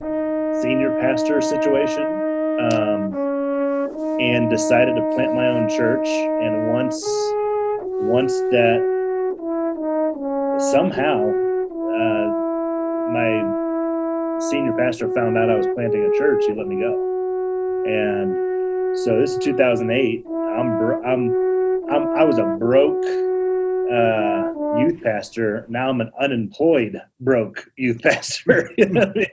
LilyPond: \new Staff \with { instrumentName = "horn" } { \time 4/4 \tempo 4 = 77 dis'1 | cis'4 dis'2.~ | dis'4 gis'4 fis'2 | e'8 dis'8 cis'4 fis'4 e'4~ |
e'2.~ e'16 fis'8.~ | fis'16 gis'4 fis'2~ fis'8.~ | fis'2 e'4 fis'4 | e'4 fis'2 e'8 d'8 | }